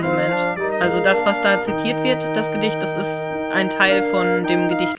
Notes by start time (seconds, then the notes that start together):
0.00 F3 C4 C5 F5
0.30 D4
0.56 G3 D#4 A#4 D5
0.71 D#5
0.83 G#3 F5
1.10 A#3 D4
1.66 D#3 D#4 G5
3.30 D#4
3.86 A#3 D4 F5
4.40 D#4 G5
4.70 F5